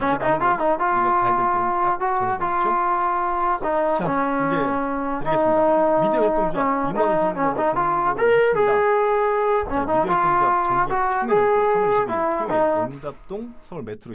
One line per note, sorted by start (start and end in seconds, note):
0.00 0.20 C#4
0.20 0.40 D#4
0.40 0.58 F4
0.58 0.79 D#4
0.79 2.00 F4
2.00 2.40 F#4
2.40 3.61 F4
3.63 4.03 D#4
4.06 5.24 C#4
5.24 6.53 D#4
6.53 6.94 C#4
6.96 7.35 D#4
7.35 7.55 C#4
7.57 7.75 D#4
7.75 8.15 F4
8.17 8.55 A#4
8.55 9.66 G#4
9.69 9.87 C#4
9.87 10.07 D#4
10.08 10.88 F4
10.89 11.28 F#4
11.28 12.07 G#4
12.07 12.48 E4
12.49 12.89 D#4